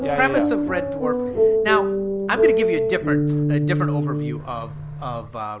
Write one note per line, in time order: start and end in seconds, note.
0.00 0.33 C#4
0.33 0.66 D4
0.67 1.00 C#4
1.00 1.34 B3
1.35 1.66 A3
1.66 2.34 G3
2.36 3.02 A3
3.02 4.37 D3